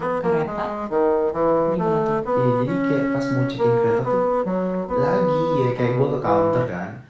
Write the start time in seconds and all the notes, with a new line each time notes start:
0.00 B3
0.22 A#3
0.45 G#3
0.89 D#3
1.33 E3
1.77 A3
2.24 B3
2.65 C#4
3.58 A#3
4.03 B3
4.44 F#3
4.87 B3
5.75 B2
6.22 E3